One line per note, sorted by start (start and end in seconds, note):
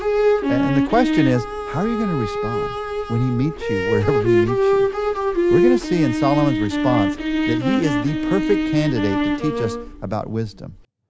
0.00 0.42 G#4
0.42 0.87 C#4
0.90 1.33 D#4
1.33 3.57 G#4
3.60 4.02 A#4
4.02 4.24 G#4
4.24 4.46 F4
4.46 4.91 G4
4.93 5.15 G#4
5.15 5.35 G4
5.35 5.79 F4
5.82 6.70 D#4
6.70 7.15 D4
7.19 7.61 D#4
7.61 7.82 C4
7.82 8.05 D4
8.07 8.95 D#4
8.95 9.40 D4
9.40 9.84 A#3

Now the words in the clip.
And the question is, how are you going to respond when he meets you wherever he meets you? We're going to see in Solomon's response that he is the perfect candidate to teach us about wisdom.